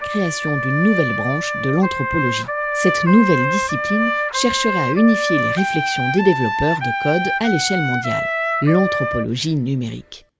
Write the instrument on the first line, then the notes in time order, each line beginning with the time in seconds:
trumpet
0.00 D5
1.82 C5
2.47 D5
3.06 C5
3.68 D5
4.33 C5
4.95 D5
5.56 G5
6.17 A5
6.80 G5
7.43 F#5
8.03 E5
8.66 D5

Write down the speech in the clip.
création d'une nouvelle branche de l'anthropologie. Cette nouvelle discipline chercherait à unifier les réflexions des développeurs de code à l'échelle mondiale, l'anthropologie numérique.